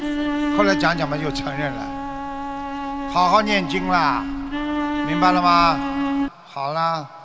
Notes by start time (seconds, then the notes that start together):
0.00 D4
0.94 C#4
4.51 D4
5.41 C#4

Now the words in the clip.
后来讲讲嘛又承认了。好好念经啦，明白了吗？好啦